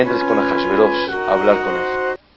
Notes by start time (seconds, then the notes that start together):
0.00 C#4 F4 B4 G#5
1.07 D#4 F#4 A#4 F#5
1.64 C5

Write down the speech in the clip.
entres con Ahashverosh a hablar con él.